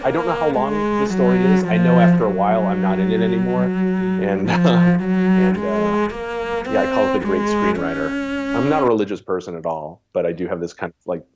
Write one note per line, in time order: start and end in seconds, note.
0.00 0.54 A#3
0.54 1.10 G#3
1.10 1.64 F#3
1.64 2.19 F3
2.23 4.44 F#3
4.44 4.99 F3
4.99 5.55 F#3
5.55 6.10 G#3
6.10 6.65 A#3
6.65 7.20 C4
7.23 7.75 G#3
7.75 8.86 C#4